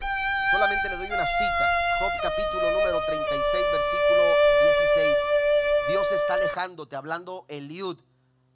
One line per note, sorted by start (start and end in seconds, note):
0.01 1.10 G5
1.10 2.19 F5
2.19 3.27 D#5
3.27 6.54 D5